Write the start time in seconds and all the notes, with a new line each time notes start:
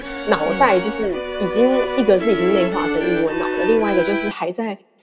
0.00 A#3 C#4 C#5 F#5
1.07 B3 F#4 B4 D5
2.16 C#4 E4 A4 E5
2.71 D4 F#5
2.99 E4 G5
3.26 D#4 F#4 B4 A5
3.79 E4 G5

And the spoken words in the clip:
脑袋就是已经一个是已经内化成英文脑的，另外一个就是还在